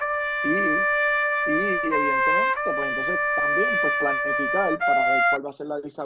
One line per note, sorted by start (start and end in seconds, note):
0.00 1.91 D5
1.91 2.55 C5
2.55 4.79 D5
4.80 5.36 F5